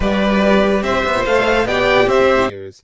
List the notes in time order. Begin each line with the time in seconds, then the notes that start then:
0.00 G3 G4 B4 D5
0.82 C4 C5 E5
1.05 B3
1.25 A3 A4 F5
1.65 B3 G4 D5 G5
2.06 C4 C5 E5